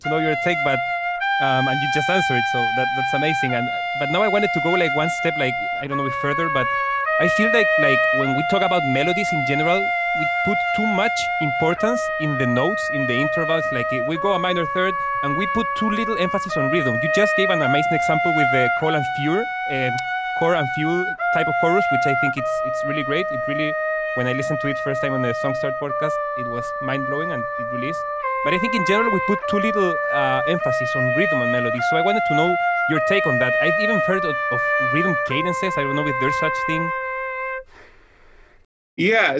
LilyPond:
\new Staff \with { instrumentName = "trumpet" } { \time 4/4 \tempo 4 = 51 f''4 g''2 f''4~ | f''4 cis''4 dis''4 f''4~ | f''2 dis''2 | cis''2 dis''4 f''4 |
fis''2 f''4 dis''4~ | dis''2 d''2 | c''4 d''4 dis''4 f''4 | dis''4 d''4 c''2 | }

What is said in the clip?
to know your take but um, and you just answered it. so that that's amazing and but now i wanted to go like one step like i don't know if further but i feel like like when we talk about melodies in general we put too much importance in the notes, in the intervals. Like we go a minor third, and we put too little emphasis on rhythm. You just gave an amazing example with the call and fuel, uh, core and fuel type of chorus, which I think it's it's really great. It really, when I listened to it first time on the Songstart podcast, it was mind blowing, and it really is. But I think in general we put too little uh, emphasis on rhythm and melody. So I wanted to know your take on that. I've even heard of, of rhythm cadences. I don't know if there's such thing. Yeah,